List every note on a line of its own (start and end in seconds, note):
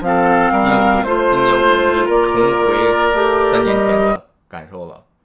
0.00 0.51 F3
0.00 1.06 C4
0.00 1.03 F5
0.07 0.52 A4
0.51 1.03 G3
0.51 1.04 A#4
1.03 2.08 A3
1.03 3.13 F4
1.03 2.07 C5
1.03 2.05 C5
2.05 3.11 A#3
2.05 4.12 A#4
2.05 3.64 D5
3.13 3.64 A3
3.13 4.16 G4
3.64 4.16 G3
3.64 4.16 D#5